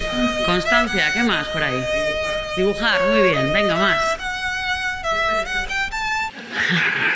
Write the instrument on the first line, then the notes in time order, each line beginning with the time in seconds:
violin
0.00 D#5
0.64 E5
0.86 F#5
1.30 D#5
2.91 C#5
3.33 D#5
3.75 E5
4.18 F#5
5.03 E5
5.45 F#5
5.69 G5
5.91 A5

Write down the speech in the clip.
Constancia, ¿qué más por ahí? Dibujar. Dibujar, muy bien. Venga, más. Yo perezoso.